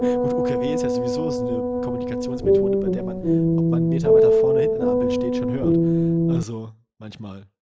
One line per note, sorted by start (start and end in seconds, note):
0.00 2.40 B3
2.44 2.84 G3
2.84 3.23 F#3
3.23 4.03 E3
4.03 4.79 A3
4.79 5.59 B3
5.62 6.42 E3